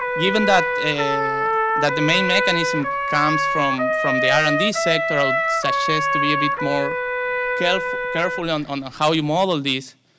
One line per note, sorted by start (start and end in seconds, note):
0.00 0.94 B4
0.97 1.87 A4
1.87 2.81 B4
2.83 3.76 C#5
3.78 4.71 D#5
4.74 5.62 E5
5.62 6.56 C#5
6.57 8.45 B4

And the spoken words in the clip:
given that, uh, that the main mechanism comes from, from the R&D sector, I would suggest to be a bit more caref carefully on, on how you model this.